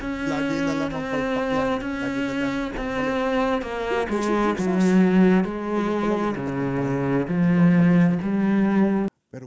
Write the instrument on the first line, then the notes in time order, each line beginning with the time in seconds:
cello
0.00 C#4
0.90 C4
1.81 C#4
2.76 C4
3.61 A#3
4.09 G#3
4.58 F#3
5.44 G#3
6.36 C#3
7.27 F3
8.22 G3